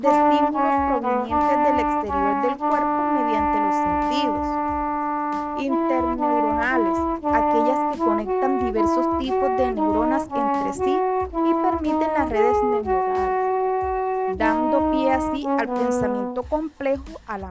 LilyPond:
\new Staff \with { instrumentName = "saxophone" } { \time 4/4 \tempo 4 = 117 d'4 cis'4 b8 d'4. | cis'4 d'2.~ | d'2. e'4 | d'4 e'4 d'4. e'8 |
fis'4 e'4 fis'4 dis'4 | cis'4 fis'4 e'4 dis'4 | gis'4 fis'2. | dis'2 cis'8 b4. | }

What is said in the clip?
de estímulos provenientes del exterior del cuerpo mediante los sentidos. Interneuronales, aquellas que conectan diversos tipos de neuronas entre sí y permiten las redes neuronales, dando pie así al pensamiento complejo a la